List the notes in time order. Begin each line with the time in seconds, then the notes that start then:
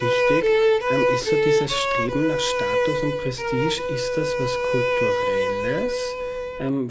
0.00 B4
0.41 A4
0.80 B4
1.25 A4
1.68 C#5
2.08 B4
3.36 A#4
3.76 B4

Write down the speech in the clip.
wichtig. Ähm, ist so dieses Streben nach Status und Prestige, ist das was Kulturelles? Ähm,